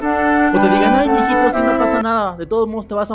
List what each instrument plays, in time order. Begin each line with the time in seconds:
0.00 bassoon D4, clarinet D4, oboe A4, flute F#5
0.52 bassoon G3, oboe B4, flute G5
1.02 bassoon A3, clarinet C4, oboe A4, flute F#5
1.27 bassoon B3, clarinet D4
1.52 bassoon C4, clarinet E4, oboe G4, flute E5
1.78 oboe A4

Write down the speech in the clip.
o te digan, ay, mijito, si no pasa nada, de todos modos te vas a